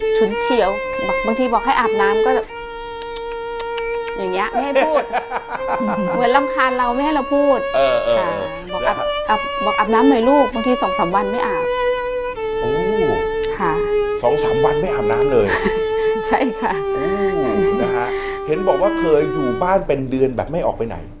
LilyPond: \new Staff \with { instrumentName = "violin" } { \time 4/4 \tempo 4 = 97 a'8 ais'8 c''4. ais'8 a'4 | ais'1~ | ais'4 c''2 cis''4~ | cis''2 d''4 cis''4 |
a'8 b'8 cis''4 b'2 | a'2 gis'4 a'4 | gis'4 a'2 g'4~ | g'2 fis'8 e'8 fis'4 | }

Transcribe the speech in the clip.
ฉุนเฉียวบอกบางทีบอกให้อาบน้ำก็จะอย่างเงี้ยไม่ให้พูดเหมือนลำคาญเราไม่ให้เราพูด เออเออค่ะเออบอกนะอาบฮะอาบบอกอาบน้ำหน่อยลูกบางทีสองสามวันไม่อาบโอ้ค่ะสองสามวันไม่อาบน้ำเลยใช่ค่ะโอ้นะฮะเห็นบอกว่าเคยอยู่บ้านเป็นเดือนแบบไม่ออกไปไหน